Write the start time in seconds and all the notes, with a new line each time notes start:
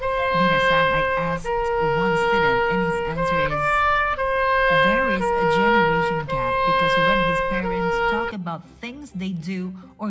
0.00 C5
1.44 A#4
3.15 C5
3.49 D5
4.17 C5
5.19 A#4
6.27 C5
7.63 A#4